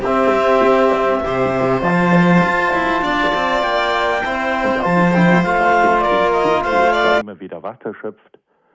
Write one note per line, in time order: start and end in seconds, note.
0.00 1.21 C4
0.00 1.24 C4
0.00 1.20 G4
0.00 1.82 E5
1.24 1.81 C3
1.24 1.80 G4
1.24 3.02 C5
1.80 2.42 F3
1.80 4.20 F4
1.80 3.62 A5
2.43 2.73 F4
2.73 3.02 E4
3.02 3.31 D4
3.02 4.22 D5
3.34 3.62 C4
3.62 4.22 A#3
3.62 4.82 G5
4.25 4.85 C4
4.25 4.80 E4
4.25 6.03 C5
4.80 5.45 F3
4.80 5.10 F4
4.80 5.12 A5
5.12 5.45 E4
5.12 5.42 G5
5.43 6.05 A3
5.43 7.21 F4
5.43 5.99 F5
5.99 6.65 A#3
5.99 6.63 A#4
5.99 6.29 D5
6.32 6.62 D#5
6.62 7.21 A3
6.62 6.92 C5
6.62 7.21 F5
6.92 7.21 D5